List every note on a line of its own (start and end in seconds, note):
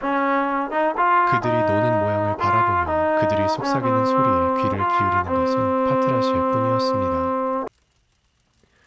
0.01 0.70 C#4
0.70 0.94 D#4
0.97 1.42 F4
1.42 2.38 D#4
2.39 2.86 F4
2.86 3.58 D#4
3.61 3.81 C#4
3.81 4.77 C4
4.77 5.25 F4
5.26 7.66 C4